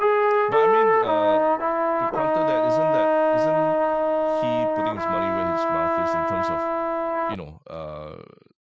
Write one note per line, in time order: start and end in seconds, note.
0.00 0.51 G#4
0.51 1.05 A4
1.06 1.59 D#4
1.59 2.13 E4
2.14 4.95 D#4
4.96 7.35 E4